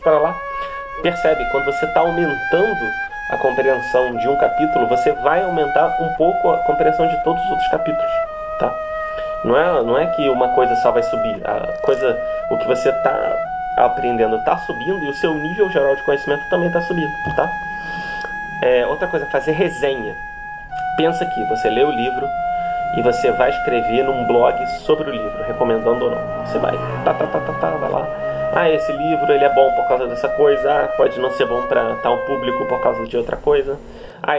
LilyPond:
\new Staff \with { instrumentName = "flute" } { \time 4/4 \tempo 4 = 58 cis''4 f''4 g''4 gis''4 | f''4 fis''4 f''4 fis''8 e''8 | dis''4. e''8 fis''8 e''8 dis''4 | e''4 fis''4 gis''2~ |
gis''1 | fis''4. f''2~ f''8 | dis''2 cis''4 dis''4 | f''4 dis''4 cis''4 c''4 | }